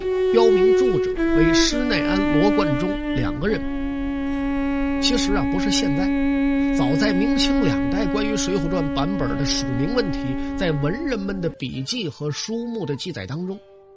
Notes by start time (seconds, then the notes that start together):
0.00 F#4
1.16 E4
1.70 D4
3.48 C#4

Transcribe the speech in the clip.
标明著者为施耐庵、罗贯中两个人。其实啊，不是现在，早在明清两代，关于《水浒传》版本的署名问题，在文人们的笔记和书目的记载当中，